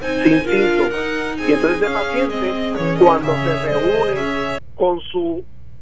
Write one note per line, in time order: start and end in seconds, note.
0.00 0.46 C4
0.00 0.44 D#4
0.00 0.43 C5
0.00 0.47 G#5
0.43 0.91 D4
0.43 0.91 F4
0.43 1.36 A#4
0.43 0.90 F5
0.90 1.37 D#4
0.90 1.84 D#4
0.90 1.36 F#5
1.37 1.82 C4
1.37 3.23 G#4
1.37 1.82 G#5
1.82 2.28 C#4
1.82 2.31 C#4
1.82 2.28 F5
2.28 2.74 G#3
2.28 2.77 C4
2.28 2.75 D#5
2.75 2.99 E3
2.75 3.22 C#4
2.75 2.95 C#5
2.95 3.22 D#3
2.95 3.18 D#5
3.22 3.69 C#3
3.22 4.58 G#4
3.22 3.69 C#5
3.22 3.68 E5
3.68 4.13 G#3
3.68 4.15 C5
3.68 4.14 D#5
4.13 4.58 C#4
4.13 4.58 C#5
4.13 4.58 E5